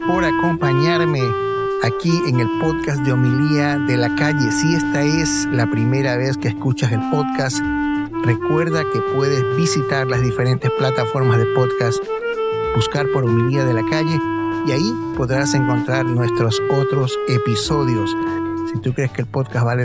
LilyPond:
\new Staff \with { instrumentName = "clarinet" } { \time 4/4 \tempo 4 = 102 e'4 f'4 g'4. f'8 | e'4 d'2.~ | d'2.~ d'8. c'16~ | c'8. d'4 e'8 f'8 g'4~ g'16~ |
g'2 a'4 g'4~ | g'8 a'16 ais'16 a'4 g'8 f'8 e'4~ | e'2 d'4 e'8 f'8 | g'4 gis'4 e'2 | }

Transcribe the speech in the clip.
por acompañarme aquí en el podcast de homilía de la calle. Si esta es la primera vez que escuchas el podcast, recuerda que puedes visitar las diferentes plataformas de podcast, buscar por homilía de la calle y ahí podrás encontrar nuestros otros episodios. Si tú crees que el podcast vale